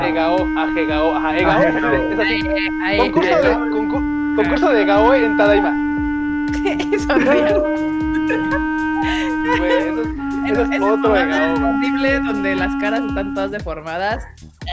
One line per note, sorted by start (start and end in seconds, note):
0.00 3.38 D#4
3.38 7.60 D4
7.60 10.14 D#4
10.14 13.52 C#4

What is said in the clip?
Egao, ajegao, ajá, Egao. Ajegao. Es así. Ay, Concurso ay, de, concur- concurso de Egao en Tadaima. Eso. Güey, eso es, eso es Esa otro Egao, horrible donde las caras están todas deformadas.